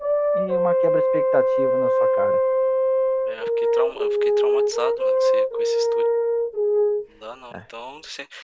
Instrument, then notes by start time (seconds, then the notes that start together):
horn
0.00 D5
0.49 C5
3.39 A#4
3.95 G#4
4.72 A#4
4.98 C5
5.50 A#4
6.53 G#4